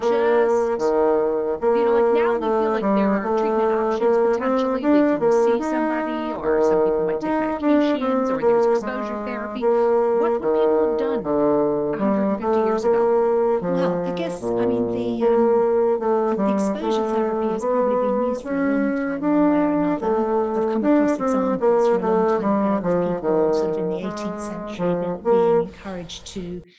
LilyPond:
\new Staff \with { instrumentName = "bassoon" } { \time 4/4 \tempo 4 = 75 ais4 dis4 ais4 a8 g8 | a4 ais8 c'8 d'8 ais8 dis'4 | dis4 dis'8 d'8 c'8 ais8 gis4 | ais4 dis4 d4 g8 a8 |
ais4 f4 ais,4 ais4 | a8 g8 a4 b4 cis'4 | d'4 a4 d'8 c'8 ais8 a8 | g8 f8 dis4 gis4 f8 ais8 | }